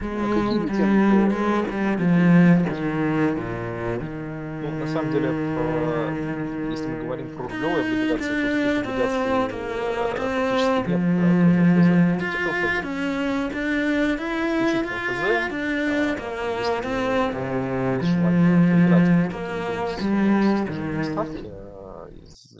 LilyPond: \new Staff \with { instrumentName = "cello" } { \time 4/4 \tempo 4 = 90 gis4 g4 gis8 g8 f4 | dis4 ais,4 dis2~ | dis2.~ dis16 dis'8.~ | dis'16 d'4 c'4 ais4 c'8.~ |
c'16 f2 f'4 cis'8.~ | cis'16 d'4 e'4 f'4 d'8.~ | d'16 ais4 c'8. c4 f4~ | f4 ais4 g4 dis4 | }